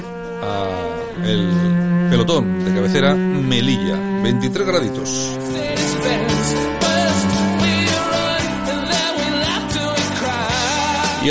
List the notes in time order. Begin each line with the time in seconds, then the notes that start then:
0.00 A#3
1.16 F3
2.29 F#3
3.43 G3
4.54 C3
5.67 D3
6.79 G2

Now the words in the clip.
a el pelotón de cabecera Melilla, 23 graditos. Y